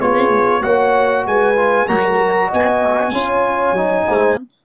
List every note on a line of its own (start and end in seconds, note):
0.00 0.62 B3
0.00 0.61 F4
0.00 0.61 G#4
0.00 0.62 C#5
0.61 1.26 A#3
0.61 1.55 F#4
0.61 1.23 C#5
0.61 1.25 F#5
1.26 1.88 G#3
1.26 1.88 B4
1.26 1.87 G#5
1.55 1.86 F4
1.87 2.51 F#3
1.87 3.12 F#4
1.87 2.47 A#4
1.87 2.50 A#5
2.47 3.12 B3
2.47 3.10 D#5
2.47 4.37 G#5
3.12 3.72 C#4
3.12 3.75 F4
3.12 4.06 C#5
3.72 4.03 F#3
3.72 4.37 D#4
4.07 4.37 G#3
4.07 4.37 C5